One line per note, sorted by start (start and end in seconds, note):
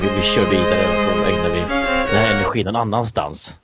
0.00 1.67 G#3
0.00 2.08 G#4
0.00 1.68 C5
0.00 1.67 D#5
1.67 1.85 C#4
1.67 2.49 C#5
1.67 2.06 F5
1.85 2.06 C4
2.06 2.49 A#3
2.06 2.49 A#4
2.06 2.48 F#5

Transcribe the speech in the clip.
Vi, vi kör vidare och så ägnar vi den här energin någon annanstans.